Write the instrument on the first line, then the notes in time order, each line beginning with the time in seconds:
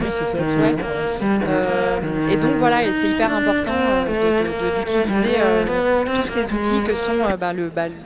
cello
0.00 A#3
0.37 D#3
0.82 A#3
1.20 G3
1.45 D#3
1.63 A#3
2.02 D#3
2.82 D#4
3.26 D4
3.67 C4
4.06 A3
4.46 A#3
4.86 A3
5.08 G3
5.27 A3
5.67 B3
6.06 C4
6.28 A#3
6.49 G#3
6.89 A#3